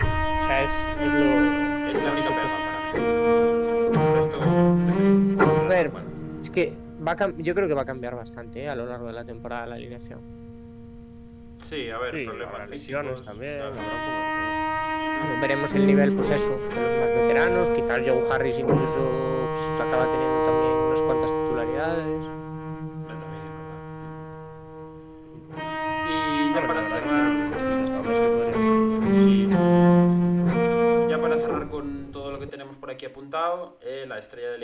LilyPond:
\new Staff \with { instrumentName = "double bass" } { \time 4/4 \tempo 4 = 61 dis'4 d'4 dis'4 ais4 | dis8 f8 g8 dis8 ais2~ | ais1~ | ais2 dis'2 |
g8 gis8 ais2 dis4~ | dis1~ | dis2 dis'4. d'8 | c'8 ais8 a8 g8 f4 ais4 | }